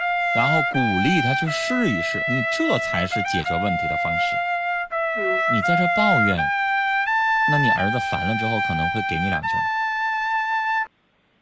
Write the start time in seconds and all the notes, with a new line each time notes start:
0.00 F5
0.74 G5
1.46 E5
3.10 F5
3.24 G5
3.44 F5
4.90 E5
5.62 F5
6.37 G5
7.06 A5
7.77 G5
9.42 A5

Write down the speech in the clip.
然后鼓励他去试一试，你这才是解决问题的方式。嗯你在这抱怨，那你儿子烦了之后可能会给你两句儿。